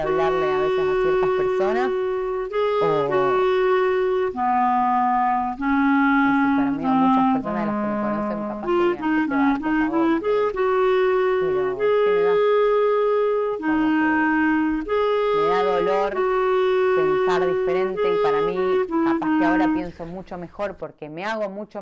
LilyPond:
\new Staff \with { instrumentName = "clarinet" } { \time 4/4 \tempo 4 = 97 fis'1 | gis'4 fis'2 b4~ | b4 cis'2 c'4 | gis2 f'8 dis'8 cis'8 dis'8 |
e'8 gis'8 fis'2 gis'4~ | gis'2 dis'2 | gis'2 fis'2~ | fis'4 gis'4 fis'8 e'8 dis'4 | }